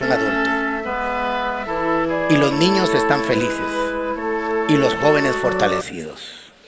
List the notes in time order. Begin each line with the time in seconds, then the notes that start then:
0.00 A3 C#4 A4 E5
0.83 G#3 B3 B4
1.66 E3 E4 A4
2.07 G#4 D5
2.50 A3 A4 C#5
3.31 G#3 B4
4.15 A3 A4 C#5
4.98 G#3 F#4
5.42 F#3 D5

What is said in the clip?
un adulto. Y los niños están felices y los jóvenes fortalecidos.